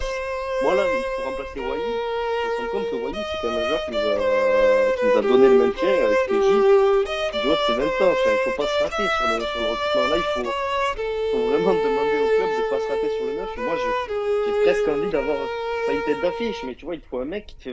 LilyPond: \new Staff \with { instrumentName = "violin" } { \time 4/4 \tempo 4 = 115 c''2. ais'4~ | ais'2 dis''4. d''8 | c''4. b'8 g'4 c''4 | g'4. dis''8 d''4 c''4~ |
c''8 d''8 e''4 d''2 | cis''4 a'2.~ | a'2 b'4 gis'4~ | gis'4 ais'2. | }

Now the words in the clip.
Si... Moi là, pour remplacer Wai, il faut se rendre compte que Wai, c'est quand même un joueur qui nous a qui nous a donné le maintien avec TJ du haut de ses 20 ans. Enfin, il faut pas se rater sur le sur le recrutement. Là, il faut faut vraiment demander au club de pas se rater sur le neuf. Et moi, je, j'ai presque envie d'avoir, pas une tête d'affiche, mais tu vois, il te faut un mec qui te fait